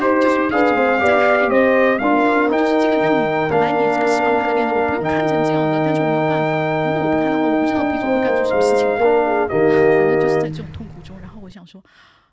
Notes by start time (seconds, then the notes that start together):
0.00 D#4 G4 C5
0.50 D4 G#4 B4 F5
0.75 C4 C5
0.98 B3 G4 D5
1.49 C4 C5 D#5
1.98 D4 F4 A#4 F5
2.49 D#4 G5
3.00 D#3
3.51 A#3 D4 F5
4.99 D#3 D#4 G5
6.99 D#4
7.76 D4
8.01 C4 C5
8.26 A#3
8.49 G#3 F5
8.98 A#3 D4 A#4
9.25 G#4
9.48 D#3 A#3 G4 D#5